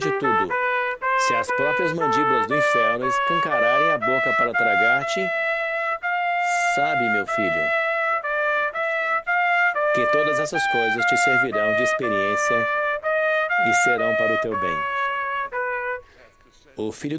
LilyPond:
\new Staff \with { instrumentName = "trumpet" } { \time 4/4 \tempo 4 = 120 g'8 a'8 b'4 c''4 b'4 | a'4 d''4 cis''4 d''4 | e''4 f''4 e''2 | f''2~ f''8 e''4.~ |
e''8 d''4 e''4 f''4 d''8~ | d''4 g''4 f''4 dis''4 | d''2 dis''4 f''4 | dis''4 cis''2 b'4 | }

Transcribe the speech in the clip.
de tudo, se as próprias mandíbulas do inferno escancararem a boca para tragar-te, sabe, meu filho, que todas essas coisas te servirão de experiência. E serão para o teu bem. O filho